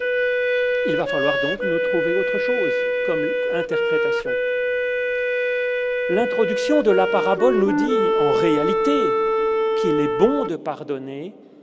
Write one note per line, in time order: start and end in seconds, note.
0.00 1.05 B4
1.05 1.57 C#5
1.58 3.69 B4
3.69 4.22 A#4
4.24 6.85 B4
6.85 7.37 A#4
7.37 7.63 F#4
7.65 7.87 D4
7.87 10.50 A4